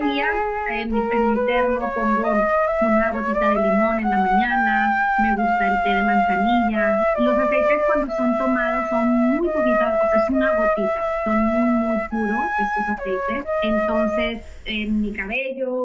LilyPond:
\new Staff \with { instrumentName = "flute" } { \time 4/4 \tempo 4 = 134 gis'2 ais'4 b'4 | cis''4 dis''4 e''4 cis''8 d''8 | e''4 fis''4 g''2 | f''2. e''4 |
d''2 e''2~ | e''4 dis''4 e''4 dis''4 | e''2. gis''4~ | gis''4 cis''4 dis''2 | }